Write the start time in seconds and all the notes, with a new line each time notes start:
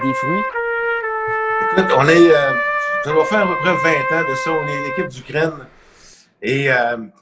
0.00 C5
0.54 A#4
1.02 A4
2.06 D5
3.09 C5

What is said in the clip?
des fruits. Écoute, on est. Euh, ça doit faire à peu près 20 ans de ça. On est une équipe d'Ukraine et euh,